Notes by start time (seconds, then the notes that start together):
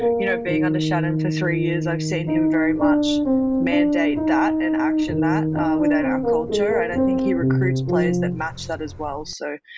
0.00 A#3
0.46 D#3
2.27 D#4
2.79 D4
3.24 C4
3.69 D4
4.16 D#4
5.09 D#3
5.56 D#4
5.78 D4
6.01 C4
6.23 A#3
6.50 G#3
6.69 A#3
6.94 C4
7.40 C3
7.87 F3